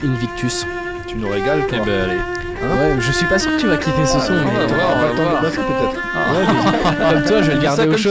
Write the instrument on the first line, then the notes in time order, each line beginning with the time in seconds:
cello
0.01 F4
1.26 G4
1.70 F4
2.56 G4
2.97 F4
3.40 D#4
3.60 D4
3.83 C4
4.25 D4
4.49 D#4
4.70 F4
4.87 D4
5.09 D#4
5.32 D4
5.56 C4
5.95 F4
6.35 D#4
6.83 D4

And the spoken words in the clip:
Invictus Tu nous régales, toi. Eh ben allez. Hein ouais je suis pas sûr que tu vas kiffer ce Ah, son on mais va voir, on va le temps de voir. passer, peut-être. Ah. Ouais, mais comme toi, je vais le garder au chaud.